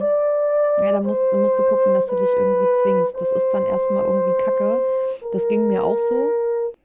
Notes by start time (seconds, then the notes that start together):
0.00 D5
1.04 C5
2.08 B4
3.14 C5
5.21 A#4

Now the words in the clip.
Hm. Ja, da musst, musst du gucken, dass du dich irgendwie zwingst. Das ist dann erstmal irgendwie Kacke. Das ging mir auch so.